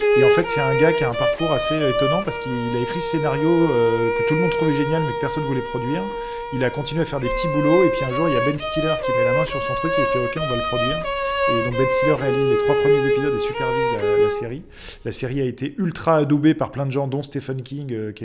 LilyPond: \new Staff \with { instrumentName = "violin" } { \time 4/4 \tempo 4 = 133 gis'4 ais'4. d''8 dis''4 | d''4 ais'2.~ | ais'1~ | ais'1 |
c''2 cis''4 dis''4 | c''4 cis''2 dis''4~ | dis''8 cis''4. c''4 gis'4~ | gis'2 ais'4 gis'4 | }